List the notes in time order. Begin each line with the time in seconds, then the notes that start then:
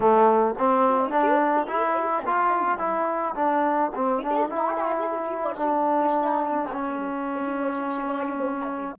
0.00 A3
0.58 C4
1.10 D4
1.67 E4
2.26 F4
2.78 E4
3.35 D4
3.95 C4
4.22 D4
4.49 E4
5.57 D4
6.72 C#4